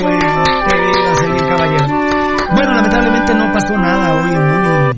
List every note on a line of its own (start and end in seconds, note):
0.00 0.31 D4
0.00 0.61 F#4
0.00 1.25 D5
0.00 0.60 A5
0.34 0.62 C4
0.60 1.24 B3
0.60 1.85 G4
0.60 0.75 G5
0.76 1.22 A#5
1.22 1.85 C4
1.22 1.87 E5
1.22 2.30 A5
1.85 2.47 D4
1.85 2.49 F#4
1.85 2.48 D5
2.32 2.44 B5
2.44 3.71 G3
2.44 3.73 D4
2.44 3.72 B4
2.44 4.92 G5
3.72 4.62 C4
3.72 4.32 E4
3.72 4.33 C5
4.32 4.92 G4
4.32 4.92 D5
4.62 4.92 B3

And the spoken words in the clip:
bueno, que vivas el bien caballero. Bueno, lamentablemente no pasó nada hoy en Muni